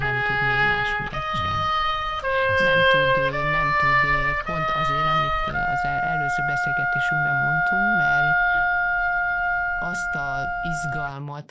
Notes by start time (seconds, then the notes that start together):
0.00 G#4
1.13 D#5
2.22 C5
3.32 D5
4.45 D#5
5.53 F5